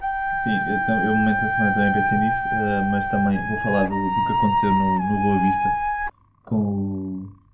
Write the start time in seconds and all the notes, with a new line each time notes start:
0.00 G5
3.31 G#5
3.89 A#5
4.98 G#5